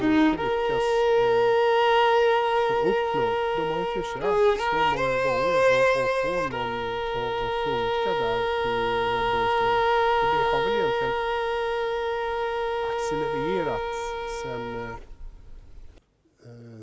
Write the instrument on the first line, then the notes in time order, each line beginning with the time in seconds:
violin
0.00 D#4
0.36 A#4
4.20 G#4
4.58 A#4
4.96 C5
6.51 A#4